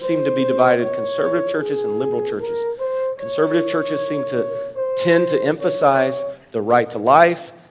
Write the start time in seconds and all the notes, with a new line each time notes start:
0.00 C5
0.78 C#5
1.57 G#4
2.39 A#4
2.78 C5
3.17 C#5
4.75 C5
5.58 C#5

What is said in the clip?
seem to be divided conservative churches and liberal churches. Conservative churches seem to tend to emphasize the right to life